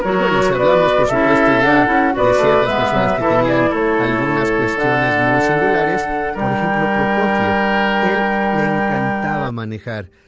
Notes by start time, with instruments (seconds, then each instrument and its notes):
0.00 bassoon F#3, clarinet F#4, oboe A#4, flute C#5
0.53 bassoon B3, oboe B4, flute D5
1.07 bassoon C#4, clarinet E4, oboe A4, flute E5
1.62 clarinet D4, bassoon D4, flute F#5
1.86 bassoon C#4, clarinet E4
2.11 bassoon B3, clarinet F#4, oboe B4, flute D5
2.37 bassoon A3
2.65 bassoon G#3, clarinet B3, flute E5
2.93 bassoon F#3
3.19 bassoon E3, clarinet E4, oboe A4
3.43 oboe G#4, flute D5
3.69 bassoon A3, oboe A4, flute C#5
4.23 bassoon A2
4.76 bassoon D3, clarinet D4, flute F#5
6.34 bassoon G3, oboe A#4, flute G5